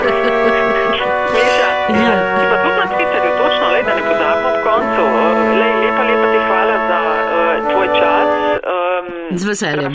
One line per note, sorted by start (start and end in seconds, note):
0.00 0.98 A#3
0.00 0.95 G4
0.00 0.97 C#5
0.00 0.99 E5
0.98 1.93 B3
0.98 3.84 F#4
0.98 1.93 B4
0.98 1.91 D5
1.91 2.88 F#3
1.91 2.88 A#4
1.91 2.86 C#5
2.88 3.81 B3
2.88 4.80 B4
2.88 3.83 D5
3.81 4.77 G#3
3.81 7.62 E4
3.81 4.79 E5
4.79 7.64 A3
4.79 8.13 A4
4.79 7.65 C#5
7.62 8.58 B3
7.62 8.57 D4
7.62 8.58 D5
8.16 8.58 G#4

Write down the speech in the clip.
Miša, Ja. ja. pa tudi na Twitterju, točno, lej, da ne pozabimo ob koncu. Lej, lepa, lepa ti hvala za uh, tvoj čas. Um, Z veseljem.